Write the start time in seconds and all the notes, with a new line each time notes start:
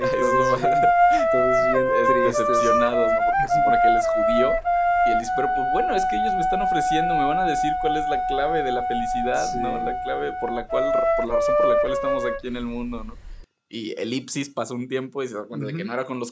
0.00 C5
0.61 F5
1.18 E5
1.73 C5
2.32 D5
2.91 E5
3.19 F5
3.32 G5
3.48 F5
4.02 E5
4.63 F5
5.20 F#5
10.69 E5
11.29 D5
11.85 C#5